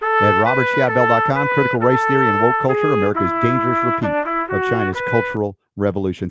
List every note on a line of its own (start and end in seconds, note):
0.01 0.45 A4
0.45 0.88 B4
0.88 1.32 A4
1.34 1.79 B4
1.80 2.68 A4
2.68 3.13 G#4
3.15 4.02 E4
4.02 4.25 D4
4.25 4.48 E4
4.48 4.93 F#4
4.94 5.37 B4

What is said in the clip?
at robertscottbell.com. Critical Race Theory and Woke Culture, America's Dangerous Repeat of China's Cultural Revolution.